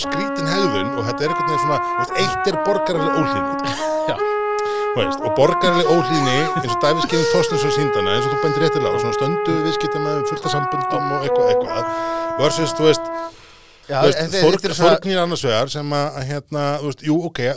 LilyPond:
\new Staff \with { instrumentName = "trombone" } { \time 4/4 \tempo 4 = 144 cis'2. f'4~ | f'4 fis'4 dis'4 cis'4~ | cis'4 dis'4 gis'2 | cis'8 dis'8 f'4 fis'2 |
f'4 ais'4 gis'2~ | gis'1~ | gis'4 fis'2 b4 | e'1 | }